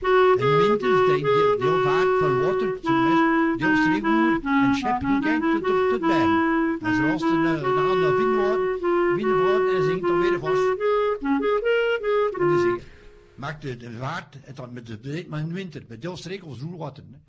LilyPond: \new Staff \with { instrumentName = "clarinet" } { \time 4/4 \tempo 4 = 150 fis'4 gis'4 fis'4 gis'4 | fis'2. e'4~ | e'4 dis'4 e'4 cis'4 | b8 cis'8 dis'8 e'8 fis'4 e'4~ |
e'4 dis'4 e'4 fis'4~ | fis'2 f'4 fis'4~ | fis'4 f'4 fis'4 gis'4 | cis'8 gis'8 ais'4 gis'8. fis'16 f'4 | }